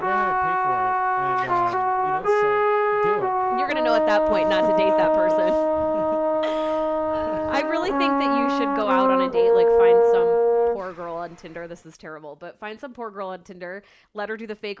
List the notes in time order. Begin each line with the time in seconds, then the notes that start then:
0.00 F#4
1.48 F4
1.72 F#4
2.24 G#4
3.21 F#4
3.70 D#4
7.88 C#4
8.84 C4
9.31 A#3